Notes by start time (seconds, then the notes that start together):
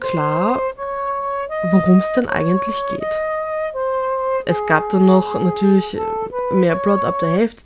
0.00 C5
0.75 C#5
1.48 D#5
2.26 C#5
2.98 D#5
3.73 C5
4.44 G#4
5.92 A4
6.30 B4
6.66 C#5